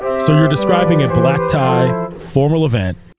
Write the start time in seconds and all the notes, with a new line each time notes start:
0.00 C4 G4 C5 E5
0.52 G3 B4 D5
0.82 F3
1.07 E3 C5
1.34 B4
1.60 F3 F4 A4
1.85 E4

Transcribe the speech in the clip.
So you're describing a black tie formal event,